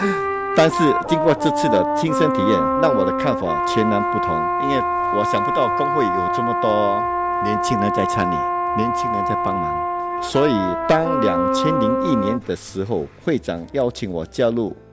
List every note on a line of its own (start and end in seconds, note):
0.00 0.69 G4
0.69 1.04 F4
1.07 1.38 D#4
1.38 2.06 D4
2.06 3.44 C4
3.45 10.33 F4
10.33 11.02 E4
11.03 12.41 C4